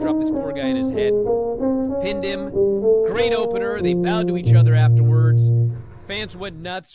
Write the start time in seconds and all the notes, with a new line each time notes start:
0.00 D#4
0.33 C#4
0.61 C4
0.93 G#3
1.25 A#3
1.59 C4
1.89 C#4
2.54 G3
2.81 A3
3.15 A#3
3.78 F3
4.44 A#2